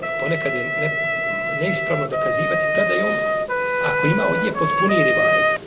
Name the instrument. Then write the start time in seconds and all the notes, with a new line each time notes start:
trumpet
0.02 E5
2.11 D#5
3.48 B4
4.54 C#5
4.88 D#5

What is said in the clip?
ponekad je ne, neispravno dokazivati predajom ako ima od nje potpuni rivajet.